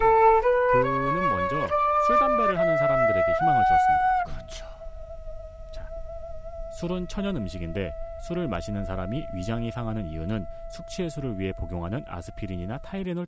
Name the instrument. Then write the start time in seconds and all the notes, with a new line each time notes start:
flute
0.00 A4
0.41 B4
0.83 C#5
1.69 D5
2.55 E5
3.38 F#5
4.23 E5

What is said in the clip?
음. 그는 먼저 술 담배를 하는 사람들에게 희망을 주었습니다. 그렇죠. 자, 술은 천연 음식인데 술을 마시는 사람이 위장이 상하는 이유는 숙취해소를 위해 복용하는 아스피린이나 타이레놀